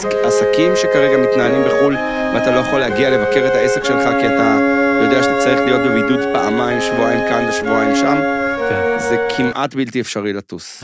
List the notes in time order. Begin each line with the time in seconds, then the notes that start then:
0.00 G#3 G#4 C5 D#5
1.43 A#3 C#5
1.90 C4 D#4 D#5 G#5
2.87 G#3 G#4 C5 F#5
3.81 C#4 C#5 F5
6.17 F#5
6.67 C4 D#5 G#5
7.61 C#4 C#5 F5
8.57 A#3 A#4 F#5